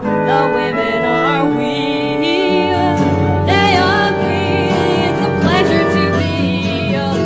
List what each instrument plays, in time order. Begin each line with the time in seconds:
0.00 tuba B3, trombone D4, horn G#4, trumpet B4
0.70 tuba C#4, trombone E4, horn A4, trumpet E5
1.36 tuba D4, trombone D4, trumpet F#5
2.76 tuba D3
3.45 tuba G3, horn A#4, trumpet G5
5.51 trombone G4, trumpet D5